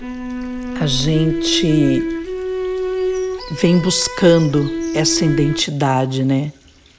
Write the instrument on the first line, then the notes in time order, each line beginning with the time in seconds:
viola
0.00 B3
1.13 E4
2.25 F#4
3.38 B4
4.53 E4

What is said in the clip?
a gente vem buscando essa identidade, né?